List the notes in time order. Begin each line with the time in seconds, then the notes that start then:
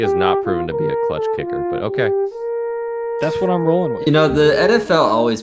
0.01 G4
0.44 F4
0.70 A#4
1.14 A4
1.38 F4
1.85 G4
2.31 A#4
4.14 G4
4.38 G#4
4.85 D#4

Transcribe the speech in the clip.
has not proven to be a clutch kicker, but okay. That's what I'm rolling with. You know, the NFL always